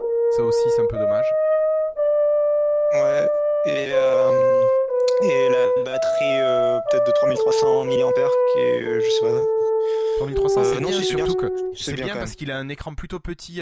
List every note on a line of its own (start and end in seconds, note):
0.00 0.93 A#4
0.93 1.91 D#5
1.95 3.90 D5
3.90 4.88 C5
4.88 5.87 B4
5.89 6.86 E5
6.86 7.35 D5
7.35 7.84 A4
7.84 8.82 B4
8.83 10.31 A4
10.31 10.77 G4
10.77 11.76 F#4